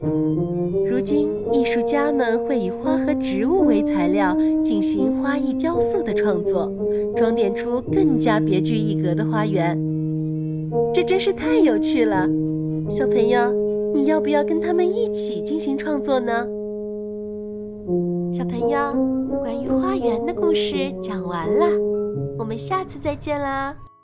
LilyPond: \new Staff \with { instrumentName = "tuba" } { \time 4/4 \tempo 4 = 84 dis8 f8 g8 gis8 ais2 | c'4 d'4 dis'4 c'4 | ais8 gis8 g8 gis8 ais4 dis4~ | dis2. ais4 |
dis'4 dis4 gis2~ | gis1~ | gis4 f4 ais8 c'8 cis'8 c'8 | ais8 gis8 fis4 gis4 cis4 | }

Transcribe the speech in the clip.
如今，艺术家们会以花和植物为材料进行花艺雕塑的创作，装点出更加别具一格的花园。这真是太有趣了！小朋友，你要不要跟他们一起进行创作呢？小朋友，关于花园的故事讲完了，我们下次再见啦，